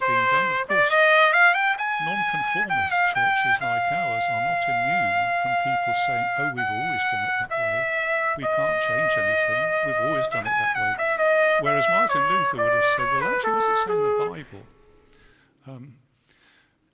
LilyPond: \new Staff \with { instrumentName = "trumpet" } { \time 4/4 \tempo 4 = 134 c''4. d''8 dis''4 f''8 g''8 | gis''2 g''8 f''8 g''4 | f''1~ | f''2~ f''8. fis''4~ fis''16~ |
fis''8. e''2 dis''4~ dis''16~ | dis''2. e''16 gis''8. | fis''8 e''8 dis''4 e''4 cis''4 | d''4 cis''8 b'8 a'4 gis'4 | }